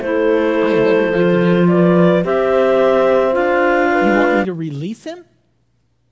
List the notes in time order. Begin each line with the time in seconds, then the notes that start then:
0.00 A3 E4 A4 C5
1.13 F3 F4
1.67 B4 D5
2.23 C4 G4 C5 E5
3.31 D4 F4 F5
3.91 B4